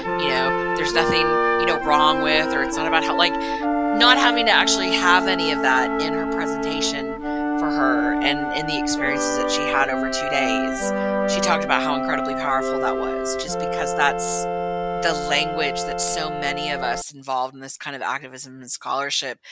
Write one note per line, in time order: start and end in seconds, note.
0.00 0.91 F3
0.00 1.79 F4
0.00 0.92 A4
0.00 0.90 A5
0.91 1.81 A#3
0.91 1.80 D5
0.91 2.72 G5
1.79 2.70 C4
1.79 3.58 E4
1.79 2.24 C5
2.29 2.71 A#4
2.70 3.58 C#4
2.70 8.98 A4
2.70 3.61 A5
3.58 4.48 D4
3.58 4.50 D4
3.58 4.50 F5
4.50 7.18 A3
4.50 7.17 C#4
4.50 7.19 E5
7.17 9.85 D4
7.17 9.00 D4
7.17 8.97 F#5
8.97 9.88 B3
8.97 12.54 G4
8.97 9.87 D5
9.88 10.77 C4
9.88 10.78 E5
10.77 11.65 G3
10.77 11.67 B3
10.77 11.67 D5
11.65 12.54 C4
11.65 13.46 C4
11.65 13.46 E5
12.54 13.45 G4
12.54 17.02 C5
13.46 17.02 F3
13.46 17.02 A4
13.46 17.02 F5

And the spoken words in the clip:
you know, there's nothing, you know, wrong with, or it's not about how, like, not having to actually have any of that in her presentation for her and in the experiences that she had over two days. She talked about how incredibly powerful that was, just because that's the language that so many of us involved in this kind of activism and scholarship